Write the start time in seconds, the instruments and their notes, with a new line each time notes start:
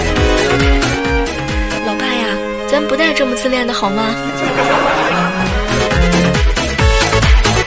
0.00 cello C4, viola D#4, violin G#4 D#5
0.43 cello C#4, viola C#4, violin F5
0.85 cello A#3, violin A#4 G5
1.28 cello G#3, viola D#4, violin C5 G#5
2.57 viola G#4, violin D#5
3.80 cello C#3, violin C#5 F5
4.91 cello D#3
5.09 cello F3, violin G#5
5.29 cello F#3
5.51 cello G#3, violin D#5
5.73 violin C5
5.94 cello F3, viola A4, violin F5
6.15 violin D#5